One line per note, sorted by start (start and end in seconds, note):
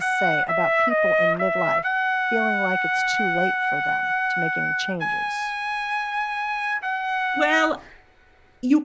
0.00 0.45 F#5
0.48 0.90 E5
0.90 1.36 D#5
1.38 1.83 E5
1.83 4.99 F#5
4.99 6.81 G#5
6.82 7.73 F#5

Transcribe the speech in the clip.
say about people in midlife feeling like it's too late for them to make any changes. Well, you